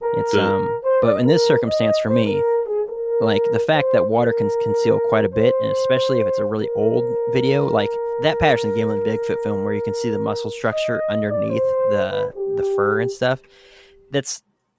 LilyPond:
\new Staff \with { instrumentName = "horn" } { \time 4/4 \tempo 4 = 146 ais'2 c''8 d''16 dis''16 ais'4 | dis''4 c''8 ais'4 gis'8 ais'4~ | ais'4 c''4 ais'2~ | ais'4 c''2. |
ais'1~ | ais'1~ | ais'2 dis''4. d''8 | c''4. b'8 g'2 | }